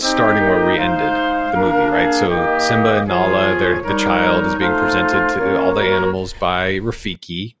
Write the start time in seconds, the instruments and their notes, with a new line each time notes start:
0.00 bassoon C4, clarinet D#4, oboe G4, flute D#5
0.38 bassoon A#3
0.76 bassoon G#3, oboe C5, flute F5
1.52 bassoon A#3, clarinet D4, oboe A#4
1.92 oboe G#4
2.28 bassoon D#3, clarinet A#3, oboe G4, flute D#5
3.06 bassoon F3, clarinet F4, oboe G#4, flute C#5
3.83 bassoon G3, clarinet D#4, oboe A#4
4.58 bassoon A3, oboe F4, flute C5
5.37 bassoon A#3, clarinet C#4, flute C#5
5.75 clarinet F#4, oboe A#4